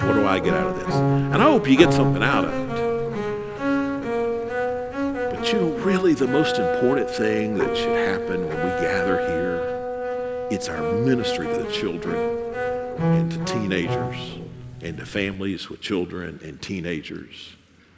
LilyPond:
\new Staff \with { instrumentName = "double bass" } { \time 4/4 \tempo 4 = 134 cis'4 fis4 cis4 gis4 | cis4 cis'8 c'8 ais4 gis4 | cis'4 ais4 b4 cis'8 b8 | ais4 fis4 b2~ |
b4 ais2 b4~ | b1 | ais4 b8 ais8 gis4 ais4 | b4 e4 fis4 b,4 | }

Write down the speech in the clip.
What do I get out of this? And I hope you get something out of it. But you know, really, the most important thing that should happen when we gather here, it's our ministry to the children and to teenagers and to families with children and teenagers